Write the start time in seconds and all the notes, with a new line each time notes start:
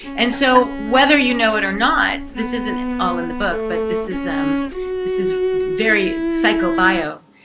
0.04 C#4
2.34 B3
3.51 A3
4.11 C#4
4.71 F#4
5.88 E4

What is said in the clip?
and so whether you know it or not, this isn't all in the book, but this is um, this is very psychobio.